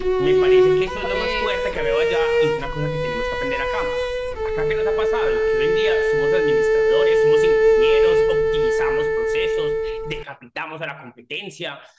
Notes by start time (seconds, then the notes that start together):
0.00 F#4
0.86 B4
1.75 A#4
2.60 B4
4.35 A4